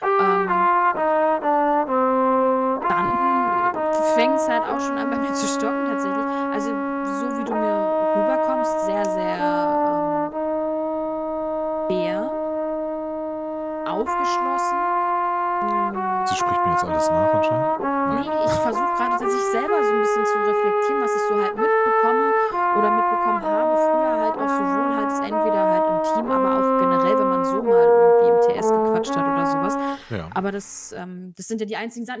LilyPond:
\new Staff \with { instrumentName = "trombone" } { \time 4/4 \tempo 4 = 64 g'8 f'8 dis'8 d'8 c'4 f'4 | dis'4 cis'2. | dis'2 d'4 dis'4~ | dis'2. f'4~ |
f'4 fis'8 f'8 dis'4 cis'8 dis'8 | f'8 g'8 gis'2 a'4 | f'4 dis'4 cis'4 dis'4 | c'4. ais4 a8 cis'4 | }